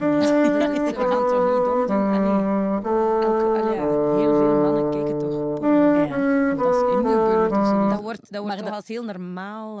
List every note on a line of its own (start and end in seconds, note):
0.00 0.93 D4
0.96 1.87 B3
1.87 2.81 G3
2.83 3.76 A3
3.76 5.60 D3
5.60 6.07 D4
6.09 6.56 C#4
6.57 7.03 B3
7.03 7.49 A3
7.49 7.96 G3